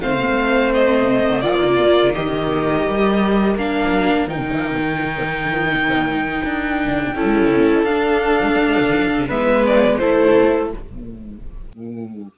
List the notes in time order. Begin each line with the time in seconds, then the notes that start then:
0.00 A3 C4 C5 F5
0.74 D#5
1.41 A#3 F4 A#4 D5
2.14 D#3 G4 D#5
2.87 G3
3.55 A#3 D4 F5
4.26 D#3 D#4 G5
6.44 D4
7.14 C#4 E4 A4
7.83 D4 F5
9.27 G#3 B3 B4 E5
9.66 D5
9.97 A3 E4 A4 C5